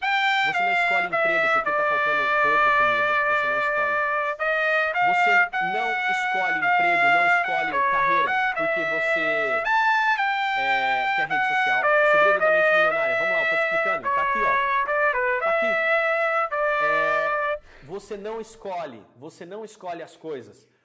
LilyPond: \new Staff \with { instrumentName = "trumpet" } { \time 4/4 \tempo 4 = 109 g''4 f''4 e''4 d''4~ | d''1 | dis''4 f''4 fis''2 | f''4. fis''8 cis''4 fis''8 e''8~ |
e''4. a''4 g''4.~ | g''8 fis''4 d''4 dis''4 e''8~ | e''4. cis''4. d''8 b'8 | e''2 d''2 | }